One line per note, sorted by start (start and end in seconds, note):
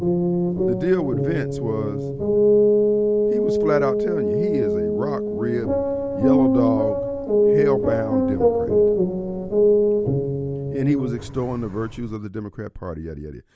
0.00 0.55 F3
0.57 1.11 F#3
1.11 2.19 C#3
2.19 5.63 G#3
5.66 6.20 C#4
6.20 6.74 C4
6.74 7.27 C#4
7.27 7.82 G#3
7.83 8.09 C#4
8.09 8.37 C4
8.39 8.67 A#3
8.69 8.95 G#3
8.95 9.50 F#3
9.50 10.05 G#3
10.06 11.16 C#3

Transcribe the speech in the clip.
the deal with Vince was he was flat out telling you he is a rock rib, yellow dog, hell-bound Democrat. And he was extolling the virtues of the Democrat Party, yada, yada.